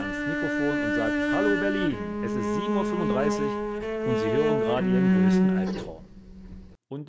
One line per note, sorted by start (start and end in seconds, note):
0.00 1.90 D4
1.91 3.81 G#3
3.81 4.77 A3
4.79 5.74 F#3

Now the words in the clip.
ans Mikrofon und sagt: Hallo Berlin, es ist 7.35 Uhr und Sie hören gerade Ihren größten Albtraum. Und